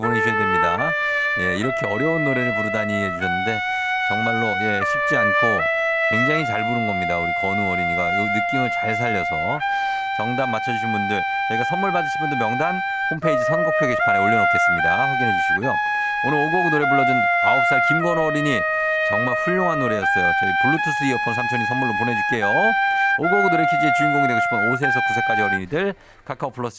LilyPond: \new Staff \with { instrumentName = "trumpet" } { \time 4/4 \tempo 4 = 75 a'4 d''4 e''2 | fis''2 d''4 e''4 | f''1 | g''1~ |
g''8 dis''4 f''4 g''4 gis''8~ | gis''4 f''4. dis''4.~ | dis''4 g''4 gis''2 | g''4 f''2 g''4 | }